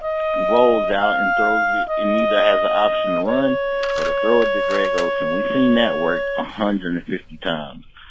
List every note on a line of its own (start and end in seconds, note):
0.00 0.92 D#5
0.96 1.86 F5
1.86 3.25 D#5
3.25 6.48 C#5